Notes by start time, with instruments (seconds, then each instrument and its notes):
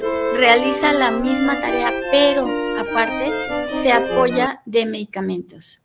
0.00 tuba A3, saxophone E4, clarinet A4, violin C5
0.39 tuba B3, saxophone D4, violin D5
0.60 clarinet G4
0.80 tuba C4, violin E5
1.01 saxophone C4
1.21 tuba D4, clarinet D5, violin F5
1.42 saxophone B3
1.64 tuba E4, saxophone G4, violin G5
1.84 clarinet C5
2.01 tuba F4, saxophone F4, violin A5
2.42 tuba D4, clarinet A#4, violin A#5
2.85 saxophone D#4, tuba D#4, violin G5
3.05 tuba C4, clarinet D#5
3.24 tuba A3, clarinet C5, violin F5
3.46 tuba B3, saxophone D4, clarinet D5
3.68 tuba C4, saxophone D#4, violin D#5
3.86 saxophone G4, clarinet C5
4.05 tuba F3, saxophone G#4, violin D5
4.28 saxophone D4, clarinet B4, violin D#5
4.39 clarinet A4, violin F5